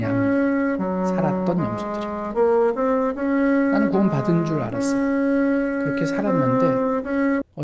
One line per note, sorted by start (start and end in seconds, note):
0.00 0.78 C#4
0.78 1.55 F#3
1.56 2.34 G#3
2.34 2.73 A#3
2.75 3.14 C4
3.15 3.91 C#4
3.91 4.69 G#3
4.70 6.25 C#4
6.25 7.03 C4
7.03 7.42 C#4